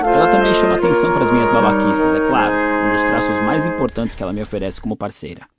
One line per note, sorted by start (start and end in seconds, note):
0.00 0.77 A3
0.00 1.56 F4
0.00 0.82 C5
0.00 0.41 F5
0.41 0.79 D#5
0.81 1.19 A#3
0.81 2.35 A#4
0.81 2.35 C#5
1.19 1.57 G#3
1.56 1.95 G3
1.56 3.86 D#4
1.95 2.33 D#3
2.33 3.87 G#3
2.33 3.88 G#4
2.33 3.90 C5